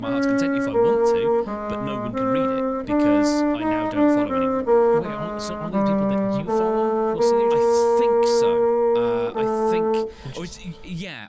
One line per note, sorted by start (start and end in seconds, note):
0.00 0.71 C#4
0.72 1.44 A#3
1.45 2.12 G#3
2.12 2.83 C4
2.87 3.58 D4
3.58 3.94 D#4
3.94 4.28 D4
4.28 4.63 C4
4.65 5.01 A#3
5.02 5.71 G#3
5.71 6.42 G3
6.46 7.17 A3
7.17 9.31 A#3
9.33 10.05 A3